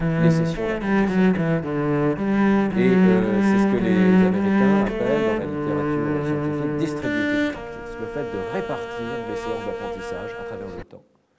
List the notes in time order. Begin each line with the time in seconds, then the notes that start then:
0.00 E3
0.55 A3
0.81 G3
1.08 F#3
1.36 E3
1.62 D3
2.16 G3
2.71 F#3
3.23 G3
3.80 F#3
4.32 G3
4.87 A3
5.41 D3
7.02 D4
7.53 A#3